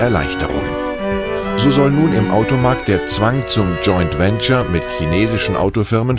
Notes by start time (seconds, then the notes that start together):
0.00 A#3 C#4 F#4 F#5
0.50 B3 D4 D5
0.98 G3 G4 B4
1.21 A3
1.41 G3 E5
1.88 F#3 C#4 A#4 F#5
2.37 B3 D4 B4
2.58 C#4 E4
2.85 D4 F#4 A4
3.08 B4
3.32 A#3 C#5 E5
4.25 B3 B4 D#5
5.40 A4